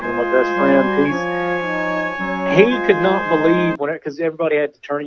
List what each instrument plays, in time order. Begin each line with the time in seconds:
0.00 bassoon G#3, horn F4, trumpet C5, clarinet G#5
0.55 bassoon G3
0.80 horn F#4
1.07 bassoon F3, horn F4, trumpet C#5
1.61 horn D#4
2.17 bassoon F#3, horn C#4
2.68 bassoon G#3, horn F4, trumpet C5
3.25 horn D#4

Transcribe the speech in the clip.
one of my best friends. He's he could not believe when because everybody had to turn.